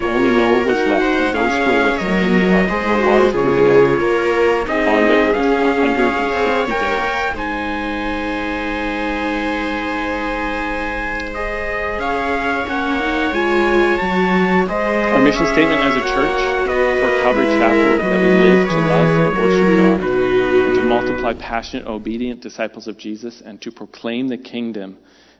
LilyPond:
<<
  \new Staff \with { instrumentName = "trumpet" } { \time 4/4 \tempo 4 = 90 cis''4 fis''4 f''4 dis''4~ | dis''4 cis''2 dis''4 | f''2 g''4 gis''4~ | gis''1~ |
gis''4 dis''4 f''4 fis''4 | gis''4 a''4 dis''4 e''4 | fis''4 dis''4 e''4 dis''4 | cis''2 b'2 | }
  \new Staff \with { instrumentName = "viola" } { \time 4/4 ais'4. c''8 cis''2 | c''4 gis'4 ais'4 gis'4~ | gis'4 cis''2 c''4~ | c''1~ |
c''2 cis''2~ | cis''2 c''4 cis''4~ | cis''4 b'4. ais'8 b'4~ | b'4 ais'4 fis'2 | }
  \new Staff \with { instrumentName = "viola" } { \time 4/4 f'4 fis'4 gis'4 ais'4 | gis'8 fis'8 f'2 dis'4 | cis'4 gis'4 ais'4 dis'4~ | dis'1~ |
dis'4 gis'2 cis'8 dis'8 | f'4 fis'4 gis'2 | fis'2 e'4 fis'4 | gis'4 fis'8 e'8 dis'2 | }
  \new Staff \with { instrumentName = "cello" } { \time 4/4 ais4 dis'4 cis'4 fis4 | gis4 cis4 ais4 c'4 | cis'4. c'8 ais4 gis4~ | gis1~ |
gis2 cis'4 ais4 | gis4 fis4 gis4 cis'4 | ais4 b8 ais8 gis4 fis4 | e4 fis4 b,2 | }
>>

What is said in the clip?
Only Noah was left, and those who were with him in the ark, and the waters prevailed on the earth a 150 days. Our mission statement as a church for Calvary Chapel is that we live to love and worship God and to multiply passionate, obedient disciples of Jesus and to proclaim the kingdom